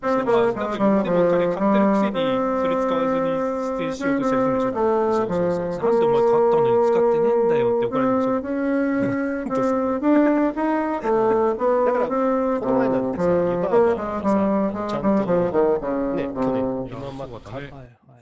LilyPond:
\new Staff \with { instrumentName = "bassoon" } { \time 4/4 \tempo 4 = 114 c'8 ais8 gis8 g8 f4 g4 | c'2.~ c'8 cis'8 | c'4 a4 f4 ais4~ | ais2. c'4 |
cis'2 c'4 d'4 | dis'4 a4 b4 c'4 | c4 f4 ais8 gis8 g4 | gis8 g8 f8 dis8 cis4 c4 | }